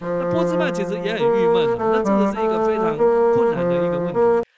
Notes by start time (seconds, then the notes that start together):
0.00 F3
1.18 A#3
1.78 A3
2.03 G3
2.34 A3
2.97 A#3
3.54 F3
4.13 A#3